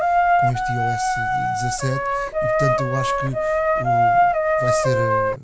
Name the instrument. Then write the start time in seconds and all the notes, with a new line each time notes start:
flute
0.00 F5
0.52 F#5
1.78 C#5
2.32 D#5
2.77 C#5
3.32 D#5
3.83 F5
4.33 D#5
4.83 C5